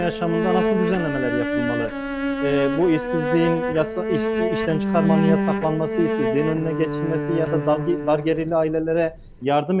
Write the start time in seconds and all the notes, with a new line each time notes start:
0.00 A3
0.95 D4
1.90 C#4
2.82 B3
3.76 A3
4.68 G3
5.62 A3
6.55 D3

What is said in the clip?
yaşamında nasıl düzenlemeler yapılmalı? E, bu işsizliğin yasa, iş, işten çıkarmanın yasaklanması, işsizliğin önüne geçilmesi ya da dar, dar gelirli ailelere yardım